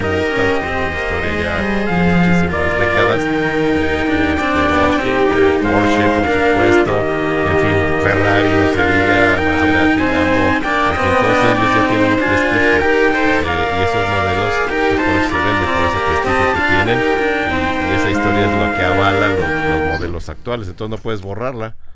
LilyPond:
<<
  \new Staff \with { instrumentName = "trumpet" } { \time 4/4 \tempo 4 = 96 dis''2. f''4 | d''4 g''2.~ | g''4 f''2 dis''4~ | dis''2 f''4 g''4 |
gis''4 g''2~ g''8 gis''8~ | gis''8 g''4 f''2 g''8 | a''8 ais''4. a''4 g''4~ | g''4 f''2 g''4 | }
  \new Staff \with { instrumentName = "viola" } { \time 4/4 ais'4 c''2. | ais'2. d''4 | g'4 c''4 ais'8 f'8 g'4~ | g'4 ais'2. |
c''4 d''8 dis''4 d''8 c''4 | ais'4 c''8 d''2 ais'8 | c''8 d''4. dis''8 f''8 ais'4 | c''2 ais'2 | }
  \new Staff \with { instrumentName = "cello" } { \time 4/4 g'2 gis'2 | f'4 dis'2 d'4 | dis'2 d'4 ais4~ | ais4 g'4 f'4 dis'4~ |
dis'4 d'8 c'8 d'8 dis'4 f'8~ | f'8 g'8 a'8 ais'4. gis'8 g'8 | f'4. g'4 f'8 g'8 dis'8~ | dis'2 d'4 ais4 | }
  \new Staff \with { instrumentName = "cello" } { \time 4/4 dis'8 cis'8 c'8 ais8 gis8 g8 f4 | ais4 dis4 dis'8 d'8 c'8 b8 | c'8 ais8 gis4 ais4 dis4~ | dis4 dis'4 d'4 dis'4 |
c'4 ais8 b4 c'4 d'8~ | d'8 dis'4 ais2 dis'8~ | dis'8 d'8 c'8 ais8 c'8 d'8 dis'8 d'8 | c'8 ais8 gis4 ais4 dis4 | }
>>